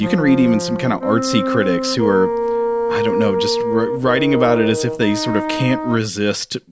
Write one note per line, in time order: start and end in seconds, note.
0.00 0.99 F3
0.99 1.98 C4
1.98 3.98 A#3
4.01 4.99 D#3
4.99 5.99 D#4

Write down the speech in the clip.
You can read even some kind of artsy critics who are, I don't know, just writing about it as if they sort of can't resist